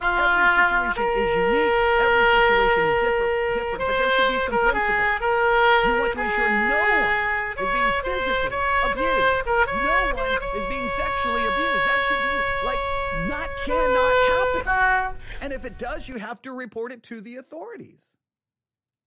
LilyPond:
\new Staff \with { instrumentName = "oboe" } { \time 4/4 \tempo 4 = 127 f'2 ais'2~ | ais'1 | c''4. ais'8 gis'4 ais'4~ | ais'4 gis'2. |
cis''4 c''4 cis''4 c''4 | ais'8 cis''4 c''8 cis''2~ | cis''1~ | cis''4 b'2 fis'4 | }